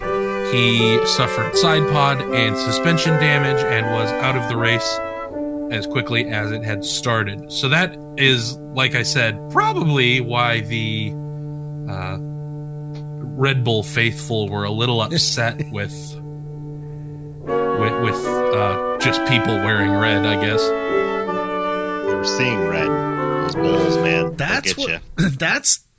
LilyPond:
<<
  \new Staff \with { instrumentName = "trumpet" } { \time 4/4 \tempo 4 = 79 d''2. e''4 | fis''4 g''4 e''4 fis''4~ | fis''1~ | fis''1~ |
fis''1~ | fis''2. cis''4 | d''4 g''4 fis''4 e''4 | d''4 b'4 a'4 g'4 | }
  \new Staff \with { instrumentName = "violin" } { \time 4/4 b'4 a'8 c''8 b'4 c''4~ | c''4 b'4 a'2~ | a'1~ | a'1~ |
a'1~ | a'2. fis'4~ | fis'4 e'4 a'2~ | a'4. g'4 fis'8 e'4 | }
  \new Staff \with { instrumentName = "trombone" } { \time 4/4 g'4 a'4 g'2 | a'4 d'4 e'4 d'4~ | d'1~ | d'1~ |
d'1~ | d'2. cis'4 | b4 e'4 d'4 cis'4 | d'2~ d'8 c'8 b4 | }
  \new Staff \with { instrumentName = "tuba" } { \time 4/4 g4 fis4 g4 c'4 | b8 a8 b4 cis'4 d'4~ | d'4 d2.~ | d1~ |
d1~ | d2. ais4 | b4 cis'4 d'4 a8 g8 | fis4 g4 d4 e4 | }
>>